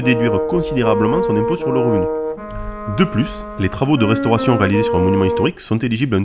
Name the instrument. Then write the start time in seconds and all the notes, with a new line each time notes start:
bassoon
0.00 D#3
0.81 A#3
1.58 D#3
2.36 G#3
3.94 C#4
4.34 C4
4.71 A#3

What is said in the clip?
déduire considérablement son impôt sur le revenu. De plus, les travaux de restauration réalisés sur un monument historique sont éligibles à un